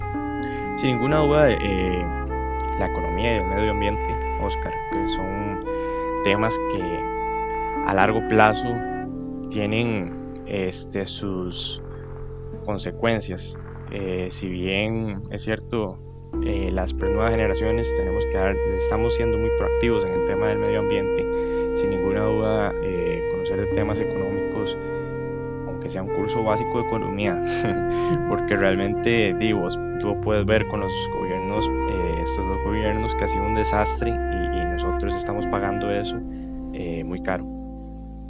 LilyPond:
\new Staff \with { instrumentName = "flute" } { \time 4/4 \tempo 4 = 53 gis'2 a'2~ | a'4 b'4 a'4 fis'4 | a'1~ | a'2. ais'4~ |
ais'1~ | ais'2. a'4 | f'2. ais'4~ | ais'4 a'4 f'2 | }